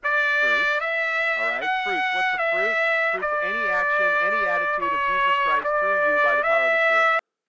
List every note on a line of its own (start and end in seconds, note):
0.03 0.80 D5
0.80 1.60 E5
1.61 2.38 F#5
2.38 3.18 E5
3.21 4.80 D5
4.80 5.60 C#5
5.63 6.43 D5
6.43 7.19 E5